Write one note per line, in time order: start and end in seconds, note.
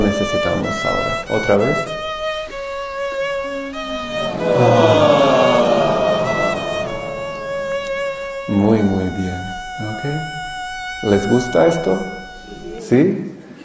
0.00 0.62 D5
0.62 1.25 E5
1.26 1.57 F#5
1.59 1.86 E5
1.86 2.48 D#5
2.50 3.72 C#5
3.72 4.35 D#5
4.39 5.00 B4
5.00 5.62 C#5
5.63 6.24 D#5
6.24 6.55 E5
6.55 6.86 D#5
6.86 8.74 C#5
8.75 12.81 F#5